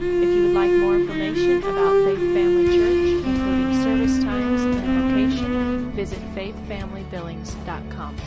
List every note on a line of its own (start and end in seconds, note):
0.00 1.07 F4
1.08 1.34 D#4
1.34 1.61 F4
1.62 2.16 G4
2.16 3.22 F4
3.22 4.29 C4
4.29 4.83 B3
4.83 5.36 C4
5.36 5.90 B3